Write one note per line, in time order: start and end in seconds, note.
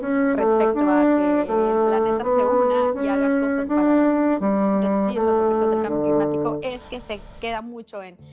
0.00 0.37 C#4
0.37 0.73 A3
0.73 1.46 D4
1.47 2.20 A3
2.22 2.93 B3
2.93 3.67 C#4
3.68 4.40 D4
4.40 5.13 G3
5.14 5.87 A3
5.87 6.60 D3